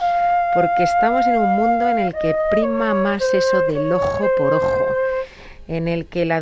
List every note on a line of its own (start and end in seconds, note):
0.00 2.11 F5
2.12 2.62 D#5
2.62 3.15 C#5
3.19 3.71 C5
3.73 4.22 C#5
4.22 5.28 C5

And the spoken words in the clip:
Porque estamos en un mundo en el que prima más eso del ojo por ojo, en el que la